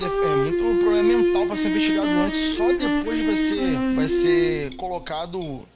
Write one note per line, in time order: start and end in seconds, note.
0.00 0.48 G4
0.48 1.51 F4
1.52 2.02 D#4
2.02 2.27 D4
2.28 2.53 D#4
2.56 2.79 F4
2.79 3.04 D4
3.06 3.57 D#4
3.57 4.07 C4
4.07 4.59 F4